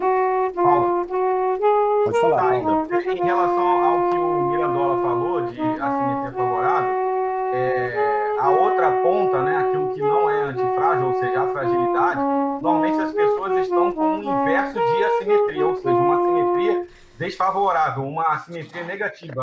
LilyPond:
\new Staff \with { instrumentName = "saxophone" } { \time 4/4 \tempo 4 = 114 fis'4 f'4 fis'4 gis'4 | ais'8 fis'8 dis'8 f'16 fis'16 f'2~ | f'2~ f'8 dis'8 cis'4 | fis'2. gis'4 |
fis'2. gis'4 | fis'2 f'4 cis'4 | dis'4 gis'8 fis'8 f'8 dis'8 cis'4 | ais'4 gis'8 fis'8 f'2 | }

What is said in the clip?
Paulo. Pode falar, tá, Paulo. Então, em relação ao que o Mirandola falou de assimetria favorável, é, a outra ponta, né, aquilo que não é antifrágil, ou seja, a fragilidade, normalmente as pessoas estão com o inverso de assimetria, ou seja, uma assimetria desfavorável, uma assimetria negativa.